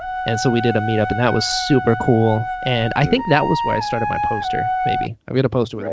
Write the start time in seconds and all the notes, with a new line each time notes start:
0.00 F#5
3.16 A#5
3.79 G#5
4.43 F#5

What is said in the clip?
and so we did a meetup, and that was super cool. And I think that was where I started my poster. Maybe I've got a poster with Right.